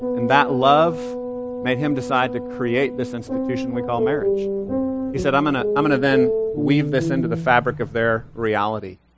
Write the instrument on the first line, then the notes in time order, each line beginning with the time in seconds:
tuba
0.00 B3
3.28 C4
3.72 B3
3.96 A3
4.20 G3
4.68 C4
5.15 F#3
5.57 G#3
6.09 A3
6.54 D3
6.97 E3